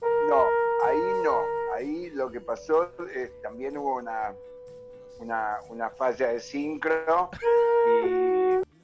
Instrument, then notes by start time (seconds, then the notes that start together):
horn
0.02 A#4
1.83 B4
7.42 A#4
8.02 F#4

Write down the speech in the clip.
No, ahí no. Ahí lo que pasó es también hubo una, una, falla de sincro y,